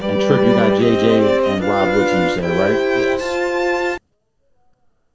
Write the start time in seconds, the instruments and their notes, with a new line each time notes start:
0.00 cello G3, horn G4 B4, violin D5
0.80 cello C4, horn C5, violin D#5
1.21 violin D5
1.42 violin D#5
1.58 cello D4, horn F4 B4, violin F5
2.40 cello E4, horn G4 C5, violin G5
3.18 horn F4, cello F4, violin A5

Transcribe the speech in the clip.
And Trip, you got JJ and Rod Woodson, you said, right? Yes.